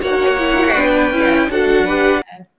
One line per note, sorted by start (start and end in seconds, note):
0.00 0.74 A#3
0.00 0.37 F#4
0.00 0.74 C#5
0.00 0.76 F#5
0.38 0.75 E4
0.74 1.11 B3
0.74 1.12 D4
0.74 1.48 B4
0.74 1.50 G5
1.11 1.48 C#4
1.11 1.50 E4
1.49 2.22 D4
1.49 1.87 F#4
1.49 1.85 A4
1.49 2.22 F#5
1.85 2.22 G4
1.85 2.22 B4